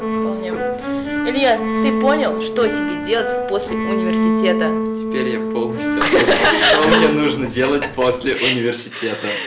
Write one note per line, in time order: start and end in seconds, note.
0.00 0.52 A3
0.55 0.81 B3
0.81 1.04 C#4
1.04 1.56 D4
1.56 2.60 A3
2.63 3.15 D4
3.15 3.67 B3
3.68 5.75 A3
5.75 6.28 D4
6.29 6.81 G#3
6.82 7.34 A3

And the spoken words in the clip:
Вполне. Илья, ты понял, что тебе делать после университета? Теперь я полностью осознал, что мне нужно делать после университета.